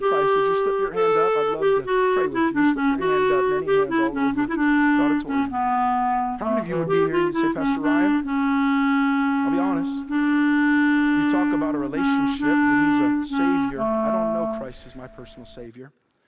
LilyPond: \new Staff \with { instrumentName = "clarinet" } { \time 4/4 \tempo 4 = 131 g'2 a'4. g'8 | fis'4 e'8 d'8 cis'8 fis'4. | g'8 e'8 cis'8 d'16 e'16 d'4. cis'8 | b2 a8 e8 g'8 f'8 |
e'8 cis'8 d'4 cis'2~ | cis'2 d'2~ | d'2 cis'4 d'4~ | d'4 cis'4 a2 | }